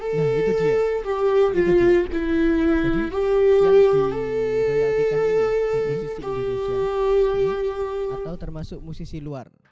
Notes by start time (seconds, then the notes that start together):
0.00 A4
1.04 G4
1.53 F4
2.12 E4
3.11 G4
4.11 A4
6.22 G4